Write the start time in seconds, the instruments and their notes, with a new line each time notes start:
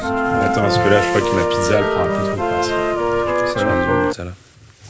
0.00 bassoon A3, clarinet C4, oboe F4, flute F5
0.60 bassoon F3, clarinet F4, oboe A4
1.18 bassoon A#3, oboe A#4, flute D5
1.75 bassoon A3, clarinet G4, flute D#5
2.07 bassoon G3
2.36 bassoon A3, clarinet F4, oboe C5, flute F5
2.67 flute D#5
2.95 bassoon A#3, oboe A#4, flute D5
3.24 bassoon B3, oboe G#4
3.54 bassoon C4, clarinet D#4, oboe G4, flute C5
3.84 bassoon A#3, clarinet D4